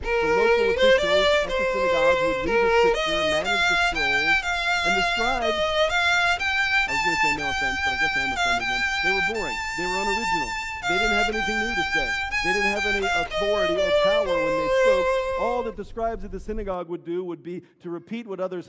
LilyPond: \new Staff \with { instrumentName = "violin" } { \time 4/4 \tempo 4 = 122 ais'4. c''8 d''4 c''4~ | c''4 ais'4 dis''4 f''4 | g''4 f''2 dis''4 | f''4 g''4 a''4 g''4~ |
g''4 f''8 g''4. a''4~ | a''2 f''4 g''4~ | g''4 gis''4 g''8 f''8 dis''4 | d''4 c''2. | }